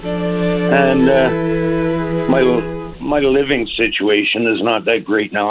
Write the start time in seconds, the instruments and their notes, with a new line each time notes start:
0.00 cello F3, viola D4, violin A4 D5
0.98 cello E3, viola E4, violin B4
1.97 violin G#4